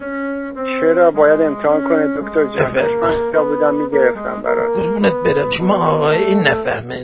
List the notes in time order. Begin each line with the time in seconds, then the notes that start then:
0.00 C#4
0.54 C4
1.14 G#3
1.67 C#4
2.20 G#3
2.79 A#3
3.33 B3
3.91 A#3
4.14 G#3
4.44 A#3
4.99 B3
5.57 B2
6.09 A3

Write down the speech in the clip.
چرا؟ باید امتحان کنه. دکتر جان من جا بودم می‌گرفتم برات. قربونت برم. شما آقای این نفهمه